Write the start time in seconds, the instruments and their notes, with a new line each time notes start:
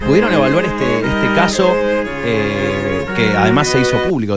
0.00 cello G#2 D#4, trumpet G#4, violin C5
0.51 cello G#3
0.77 violin C#5
1.01 cello G3, trumpet A#4, violin D#5
1.51 cello G#3, trumpet G#4, violin C5
2.04 cello C#3 F4, violin C#5
3.06 cello F#3 F#4, trumpet A#4
3.57 cello B3, trumpet B4
3.63 violin D#5